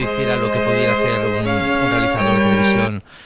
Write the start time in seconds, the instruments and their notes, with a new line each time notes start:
0.00 cello G#3, viola G#4, violin C5 D#5
1.43 cello C#4, violin C#5 F5
2.17 cello G3, viola A#4, violin G5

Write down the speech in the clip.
hiciera lo que pudiera hacer un, un realizador de televisión